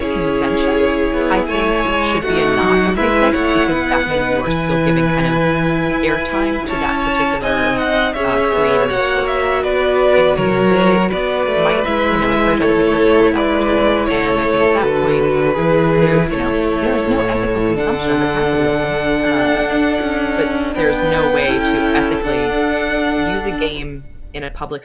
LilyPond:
<<
  \new Staff \with { instrumentName = "violin" } { \time 4/4 \tempo 4 = 81 cis''2 gis''4 fis''4 | e''8 fis''4. gis''2~ | gis''4 a''4 gis''8 fis''8 e''4 | fis''8 e''8 d''4 cis''4 d''4 |
e''4 cis''4 d''4 cis''4 | b'2 cis''2 | fis''1 | g''2 fis''2 | }
  \new Staff \with { instrumentName = "violin" } { \time 4/4 gis'2 cis''4 fis'4 | b'8 cis''8 b'2.~ | b'4 cis''4 dis''4 cis''4~ | cis''4 b'4 ais'4 b'4~ |
b'4 a'4 b'4 a'4~ | a'4 gis'4 a'2~ | a'1 | b'4 a'2. | }
  \new Staff \with { instrumentName = "viola" } { \time 4/4 e'2. dis'4 | e'4. dis'8 e'2~ | e'2 dis'4 gis'4 | fis'1 |
e'1 | fis'4 e'2. | d'1~ | d'4 e'4 d'2 | }
  \new Staff \with { instrumentName = "cello" } { \time 4/4 cis'4. b8 a8 gis8 a8 fis8 | gis8 a8 b4 e2 | e'4 cis'4 c'4 cis'8 b8 | ais4 b4 fis4 b8 a8 |
gis4 a4 gis4 a4 | d4 e4 a4 a,4 | d2 d'4 cis'4 | b4 cis'4 d'2 | }
>>